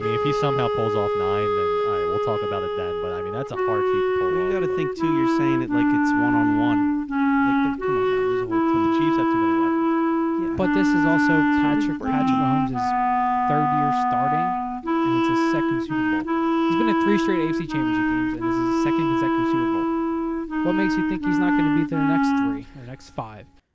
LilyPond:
\new Staff \with { instrumentName = "clarinet" } { \time 4/4 \tempo 4 = 85 gis'1~ | gis'4 fis'2 e'4 | d'2 cis'4 fis'4 | e'2. d'4~ |
d'4 c'4 b2~ | b4 e'4. dis'8 e'4~ | e'4 dis'4 e'2~ | e'4 dis'4 d'4 cis'4 | }